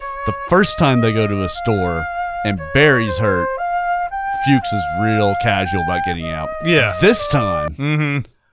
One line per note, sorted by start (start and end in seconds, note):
0.00 0.51 C#5
0.55 1.54 D#5
1.54 2.56 F5
2.57 3.07 C#5
3.07 3.57 C5
3.57 4.09 F5
4.10 4.61 G5
4.61 5.63 F5
5.63 6.15 G5
6.20 7.18 D#5
7.18 7.68 D5